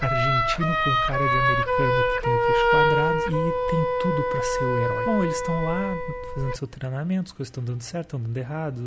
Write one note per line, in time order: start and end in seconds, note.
0.00 0.55 E5
0.60 1.12 D#5
1.12 1.66 C#5
1.66 2.20 B4
2.22 3.31 A#4
3.31 6.56 B4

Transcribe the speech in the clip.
argentino com cara de americano que tem o queixo quadrado e tem tudo para ser o herói. Bom, eles estão lá fazendo seu treinamento, as coisas estão dando certo, estão dando errado,